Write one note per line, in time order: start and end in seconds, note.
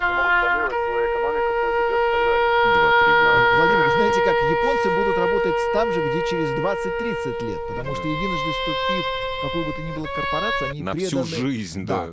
0.00 0.69 F4
0.71 7.84 A#4
7.84 9.98 C5
10.04 10.73 C#5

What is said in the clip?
Они могут планировать свою экономику, свой бюджет и так далее. Два-три А, года. Владимир, знаете как, японцы будут работать там же, где через 20-30 лет, потому что единожды ступив в какую бы то ни было корпорацию, они На всю жизнь, Да, да.